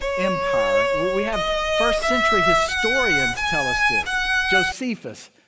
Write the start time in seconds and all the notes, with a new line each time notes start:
0.00 C#5
1.32 D#5
2.02 E5
2.68 F#5
3.36 G#5
4.06 F#5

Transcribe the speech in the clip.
Empire. We have first century historians tell us this. Josephus,